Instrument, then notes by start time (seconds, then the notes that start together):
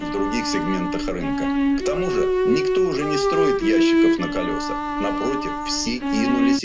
viola
0.00 D4
1.20 C#4
1.80 F#4
3.00 G4
3.60 E4
4.18 D4
6.01 C#4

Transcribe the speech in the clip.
в других сегментах рынка. К тому же никто уже не строит ящиков на колесах. Напротив, все кинулись